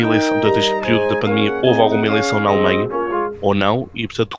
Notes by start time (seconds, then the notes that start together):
0.00 D#4 A#4 G5
0.44 G3 A#5
0.81 G#3 C5 G#5
1.24 A#3 C#4 G#4 F5
1.46 F#5
1.63 C4 D#4 G#5
1.90 F#5
2.07 C#4 F5
2.46 G#3 C4 D#5
2.70 F#4
2.88 A#3 C#4 F4 C#5
3.11 G#3 F4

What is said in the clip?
eleição, durante este período da pandemia, houve alguma eleição na Alemanha ou não? E, portanto,